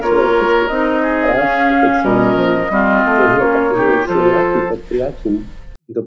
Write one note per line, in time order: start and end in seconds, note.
0.00 0.68 A#3
0.00 0.69 F4
0.00 1.01 A#4
0.00 0.67 C#5
0.67 1.37 C4
0.67 1.32 D#4
0.67 1.35 D#5
1.02 2.03 G#4
1.32 2.67 C#4
1.38 2.03 C#4
1.38 2.05 F5
2.03 2.35 G3
2.03 2.71 A#4
2.03 3.39 D#5
2.35 2.68 F3
2.70 3.03 G3
2.70 3.38 C4
2.70 3.73 F4
3.04 3.38 A3
3.38 4.06 A#3
3.38 3.70 C#4
3.38 4.06 C#5
3.70 4.03 D#4
3.76 4.08 G4
4.03 4.75 F3
4.03 4.70 F4
4.03 4.76 A4
4.03 4.74 C5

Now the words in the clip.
svoje cesty. Raz, keď som ešte žil taký život všelijaký pred prijatím do